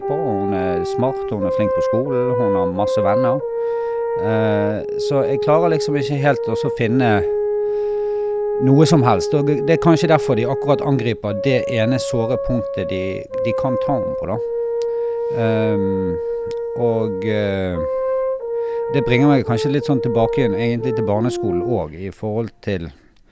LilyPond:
\new Staff \with { instrumentName = "horn" } { \time 4/4 \tempo 4 = 88 g'2 c''4 b'4 | c''4 ais'2 gis'4~ | gis'4 ais'4 gis'2~ | gis'1~ |
gis'8 cis''2. c''8~ | c''4 ais'2.~ | ais'2 c''4 ais'4~ | ais'8 a'8 ais'4. a'8 f'4 | }